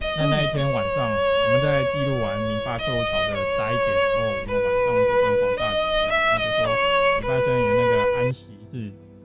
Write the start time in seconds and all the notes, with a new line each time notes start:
0.01 D#5
0.57 C#5
2.78 D#5
3.34 C#5
4.47 B4
5.57 D#5
6.10 E5
6.37 D#5
6.65 C#5
7.22 B4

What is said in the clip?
那那一天晚上，我们在记录完明坝克路桥的灾点以后，我们晚上就跟黄大姐约好，他就说礼拜三也那个安息日